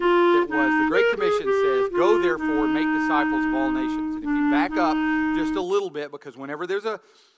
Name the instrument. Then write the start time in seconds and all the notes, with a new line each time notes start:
clarinet
0.00 F4
0.48 D#4
0.91 A#4
1.17 G#4
1.43 G4
1.89 F4
2.35 D#4
4.21 D4
4.67 D#4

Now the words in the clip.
that was the Great Commission says, Go therefore and make disciples of all nations. And if you back up just a little bit, because whenever there's a